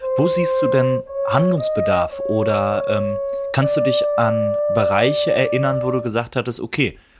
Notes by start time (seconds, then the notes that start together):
0.00 C5
1.06 C#5
1.57 D#5
2.09 C#5
3.59 D5